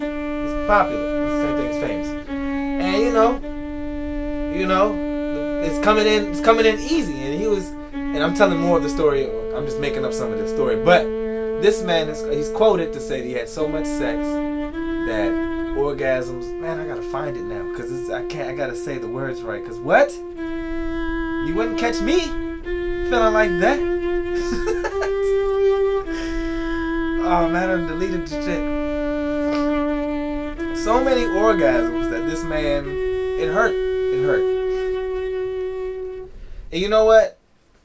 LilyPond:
\new Staff \with { instrumentName = "viola" } { \time 4/4 \tempo 4 = 53 d'2 cis'4 d'4~ | d'2. cis'4 | a1 | d'4 e'4 f'2~ |
f'2 e'2 | f'2 g'4 e'4~ | e'4 d'2 e'4~ | e'4 fis'2. | }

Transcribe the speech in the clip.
he's popular. That's the same thing as famous, and you know, you know, it's coming in, it's coming in easy, and he was, and I'm telling more of the story. I'm just making up some of this story, but this man is he's quoted to say he had so much sex that orgasms. Man, I gotta find it now because I can't. I gotta say the words right. Cause what? You wouldn't catch me feeling like that. oh man, I deleted the shit. so many orgasms that this man it hurt. It hurt. And you know what?